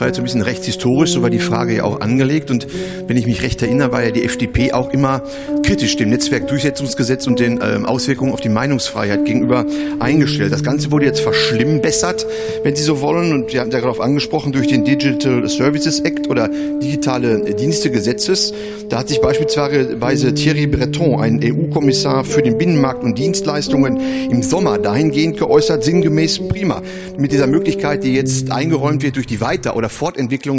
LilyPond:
\new Staff \with { instrumentName = "tuba" } { \time 4/4 \tempo 4 = 66 fis4 f4 cis4 fis4 | b4 cis'4 d'4 cis'4 | b4 cis'4 d'4 d4 | a1 |
d'2. gis4~ | gis4 a4 d2 | g8 a8 b8 g8 c'4 gis4 | a8 g8 fis4 g4 c4 | }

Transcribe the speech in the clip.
war jetzt ein bisschen rechtshistorisch, so war die Frage ja auch angelegt. Und wenn ich mich recht erinnere, war ja die FDP auch immer kritisch dem Netzwerkdurchsetzungsgesetz und den ähm, Auswirkungen auf die Meinungsfreiheit gegenüber eingestellt. Das Ganze wurde jetzt verschlimmbessert, wenn Sie so wollen. Und wir hatten ja darauf angesprochen, durch den Digital Services Act oder digitale Dienstegesetzes. Da hat sich beispielsweise Thierry Breton, ein EU-Kommissar für den Binnenmarkt und Dienstleistungen, im Sommer dahingehend geäußert, sinngemäß prima. Mit dieser Möglichkeit, die jetzt eingeräumt wird durch die Weiter- oder Fortentwicklung